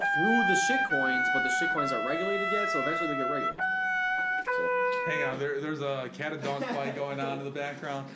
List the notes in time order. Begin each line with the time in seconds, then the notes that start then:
0.00 G5
0.89 F#5
1.77 E5
3.58 F#5
4.46 B4